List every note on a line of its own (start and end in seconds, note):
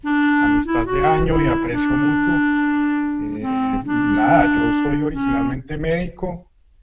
0.03 0.65 D4
0.65 0.85 E4
0.85 1.27 F#4
1.27 1.70 E4
1.70 3.40 D4
3.40 3.83 C4
3.85 5.11 D4
5.11 5.54 C#4